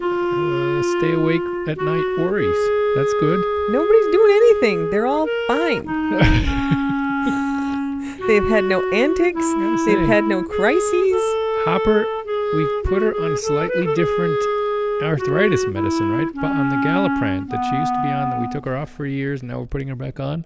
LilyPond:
\new Staff \with { instrumentName = "clarinet" } { \time 4/4 \tempo 4 = 103 f'2. fis'4 | gis'1~ | gis'4 ais'4 dis'4 cis'4~ | cis'2 fis'2 |
e'2 gis'4 a'4~ | a'4 gis'4 fis'8 gis'8 a'8 b'16 a'16 | gis'2 fis'4 e'4 | cis'2 b2 | }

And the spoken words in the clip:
uh, stay awake at night worries. That's good. Nobody's doing anything. They're all fine. They've had no antics. Say, They've had no crises. Hopper, we've put her on slightly different arthritis medicine, right? But on the Galliprant that she used to be on, that we took her off for years, and now we're putting her back on.